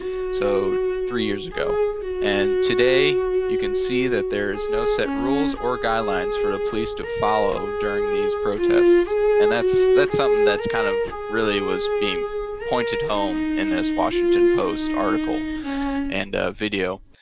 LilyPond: \new Staff \with { instrumentName = "viola" } { \time 4/4 \tempo 4 = 119 fis'2. gis'4 | fis'1~ | fis'4 gis'4 cis'4 gis'4~ | gis'2 ais'4 gis'4~ |
gis'4 f'4 gis'4 fis'4 | gis'4 ais'4 gis'2~ | gis'4 ais'4 dis'2 | f'4 dis'2 cis'4 | }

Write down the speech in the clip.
So three years ago, and today you can see that there is no set rules or guidelines for the police to follow during these protests and that's that's something that's kind of really was being pointed home in this washington post article and uh, video